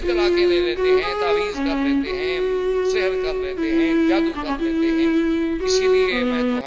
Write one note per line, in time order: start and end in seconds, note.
0.03 0.76 F4
0.76 1.01 F#4
1.02 1.53 G#4
1.54 2.05 C#4
2.05 3.57 F#4
3.57 4.33 E4
4.35 4.45 D4
4.45 4.58 C#4
4.58 5.60 E4
5.60 6.10 F#4
6.10 6.61 B3